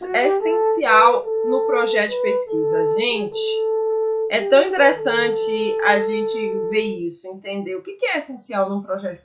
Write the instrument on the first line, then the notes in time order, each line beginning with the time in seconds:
horn
0.01 F#4
0.21 G4
0.40 A4
0.85 B4
1.23 A4
2.08 B4
2.46 A4
3.09 G#4
3.31 A4
4.36 G4
4.53 F#4
4.77 B4
4.96 A4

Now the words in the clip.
essencial no projeto de pesquisa? Gente, é tão interessante a gente ver isso, entender o que é essencial num projeto de